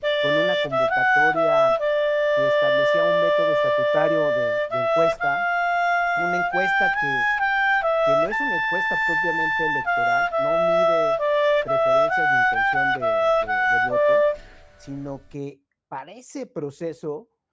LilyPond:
\new Staff \with { instrumentName = "clarinet" } { \time 4/4 \tempo 4 = 134 d''4. e''8 fis''4 e''4 | d''1~ | d''2~ d''8 e''4 f''8~ | f''2~ f''8 g''4 gis''8~ |
gis''8 g''4 e''4 a''4.~ | a''2 f''4 e''4~ | e''4 d''4 e''4 fis''4 | g''8 fis''8 e''4 fis''4 d''4 | }